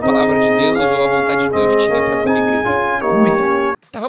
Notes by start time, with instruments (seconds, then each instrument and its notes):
0.00 tuba C4, trombone D#4, horn G#4, trumpet D#5
0.75 tuba C#4, trombone C#4, trumpet F5
1.52 tuba G#3, trombone C4, trumpet D#5
1.88 tuba A#3, trombone C#4
2.23 tuba C4, trombone D#4, trumpet G#5
2.64 tuba C#4, trombone F4
3.00 tuba A#3, trombone D#4, horn G4, trumpet C#5
3.38 trombone C#4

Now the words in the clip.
palavra de Deus ou a vontade de Deus tinha para como igreja? Tava muito. Tava